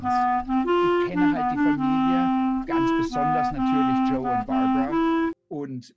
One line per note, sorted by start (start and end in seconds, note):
0.00 0.44 B3
0.45 0.64 C4
0.64 1.09 F4
1.13 1.34 D4
1.34 1.54 B3
1.54 1.76 D4
1.76 2.65 C4
2.67 3.09 E4
3.09 3.53 B3
3.54 4.20 C4
4.20 4.42 B3
4.47 4.87 C4
4.87 5.32 E4